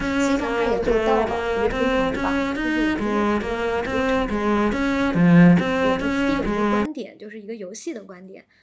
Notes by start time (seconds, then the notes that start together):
0.00 C#4
0.39 A#3
0.89 A3
1.27 A#3
1.71 C4
2.15 C#4
2.55 D#4
2.99 G#3
3.41 A#3
3.85 C4
4.29 G#3
4.72 C#4
5.14 F3
5.59 C4
5.99 C#4
6.45 G#3